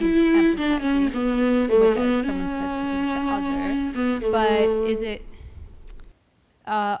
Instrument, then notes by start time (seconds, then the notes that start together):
viola
0.00 E4
0.57 D4
0.80 C#4
1.13 B3
1.69 A3
1.95 B3
2.23 C#4
3.95 B3
4.21 A3